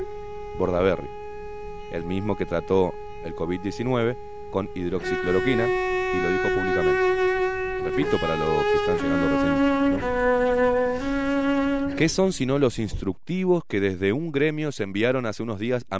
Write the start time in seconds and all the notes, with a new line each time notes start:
0.00 G#4
5.02 F#4
8.02 G#4
8.99 C#4
10.00 B3
11.00 C#4